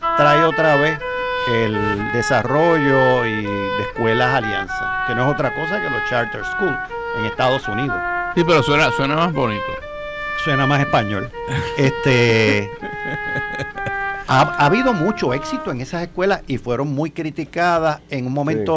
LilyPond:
\new Staff \with { instrumentName = "oboe" } { \time 4/4 \tempo 4 = 122 e'4 a'4 b'4. a'8 | gis'4 a'2 b'4 | a'4 g'8 fis'4. gis'4~ | gis'4 fis'4 ais'4 gis'8 fis'8 |
f'4 ais'2 c''4 | d''2. ais'4~ | ais'2 gis'2 | g'4 f'2 dis'4 | }